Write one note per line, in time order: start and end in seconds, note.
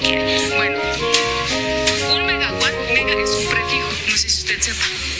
0.00 0.48 C4
0.00 0.50 D#4
0.00 0.98 G#4
0.00 0.48 D#5
0.48 0.98 C#4
0.48 0.75 C#4
0.48 0.98 F5
0.76 0.99 D#4
0.98 1.48 A#3
0.98 1.48 F4
0.98 1.47 A#4
0.98 1.49 C#5
1.48 1.96 C4
1.48 1.97 D#4
1.48 2.48 G#4
1.48 1.98 D#5
1.96 2.46 C#4
1.96 2.72 C#4
1.96 2.45 F5
2.45 2.98 F#3
2.45 2.98 A#4
2.45 3.44 D#5
2.75 2.85 C4
2.85 2.97 A#3
2.98 3.47 G#3
2.98 3.44 C4
2.98 3.98 G#4
3.44 3.97 C#3
3.44 3.94 F4
3.44 3.98 C#5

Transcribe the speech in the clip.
quiere. Bueno, un megawatt, mega es un prefijo, no sé si usted sepa.